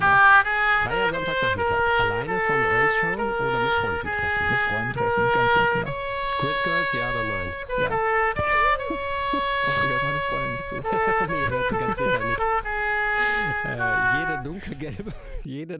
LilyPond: \new Staff \with { instrumentName = "oboe" } { \time 4/4 \tempo 4 = 133 g'4 gis'4 ais'8 c''4 ais'8~ | ais'4 a'2 ais'4~ | ais'4 gis'2 ais'4~ | ais'4 cis''2.~ |
cis''4 b'8 a'4 d''4 cis''8~ | cis''1 | a'4 cis''8 b'8 a'8 b'8 cis''8 a'8 | gis'2~ gis'8 fis'4. | }